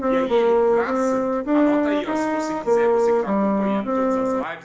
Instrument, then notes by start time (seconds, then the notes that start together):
bassoon
0.00 C4
0.28 A#3
0.85 C4
1.44 D4
2.05 D#4
2.65 A#3
3.25 G3
3.84 C4